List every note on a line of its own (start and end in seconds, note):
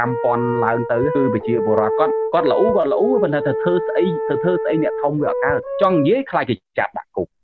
0.02 0.93 A#4
0.93 1.40 B4
1.41 2.34 A4
2.34 2.80 B4
2.83 3.29 G#4
3.29 5.16 A4
5.18 5.62 B4
5.62 6.09 C#5